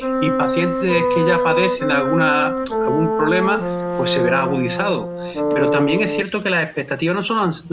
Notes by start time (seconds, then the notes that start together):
0.00 C4
0.87 B3
1.78 C4
2.69 A3
3.58 F3
5.34 D3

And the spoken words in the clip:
y pacientes que ya padecen alguna, algún problema, pues se verá agudizado. Pero también es cierto que las expectativas no, solo,